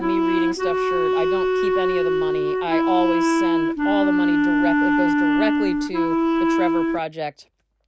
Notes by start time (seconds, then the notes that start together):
0.00 E4
0.56 F#4
2.67 E4
3.75 D4
5.91 E4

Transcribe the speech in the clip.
me reading stuff shirt, I don't keep any of the money. I always send all the money directly, it goes directly to the Trevor Project.